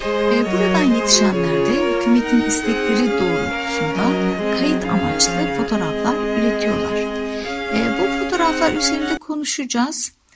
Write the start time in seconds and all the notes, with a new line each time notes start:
0.00 G#3 G#4 C5 D#5
0.43 F#3 A#4 C#5
0.86 G#3 G#4 C5
1.11 F#4
1.31 C#3 F4 G#4 C#5
1.74 A#3 A#4
2.16 D#4 F#5
2.62 C4 G#4
3.05 C#4 F5
3.49 A#3 A#4
3.94 F#3 D#5
4.37 G#3 C4 G#4
4.58 F#3
4.80 F3 C#4 F5
5.02 D#3
5.26 F3
5.48 C#3
5.68 G#3 C4 D#5
7.44 C#4 F5
8.31 C4 D#4 F#5
8.74 C#4 F5
8.99 D#4 F#5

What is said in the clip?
E, buradan yetişenler de hükümetin istekleri doğrultusunda kayıt amaçlı fotoğraflar üretiyorlar. E, bu fotoğraflar üzerinde konuşacağız